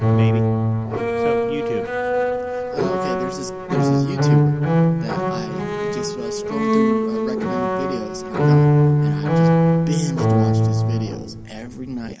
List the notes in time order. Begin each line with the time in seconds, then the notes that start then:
0.00 A2
0.96 A#3
1.86 B3
2.81 F#3
3.73 C#3
4.19 D3
4.64 E3
5.14 F#3
5.58 G#3
6.50 A3
7.43 F#3
8.38 D3
9.27 E3
10.19 A2